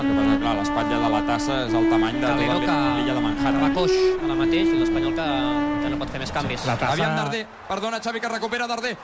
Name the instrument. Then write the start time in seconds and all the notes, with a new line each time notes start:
viola
0.00 C#4
0.39 D4
1.68 E4
2.12 D4
3.36 C#4
3.75 F#4
4.19 E4
5.24 D4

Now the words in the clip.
el que passa que, clar, l'espatlla de la tassa és el tamany de Calero tota l'illa de que va Manhattan. coix ara mateix i l'Espanyol que, que no pot fer més canvis. La tassa- Aviam Darder, perdona Xavi que recupera Darder.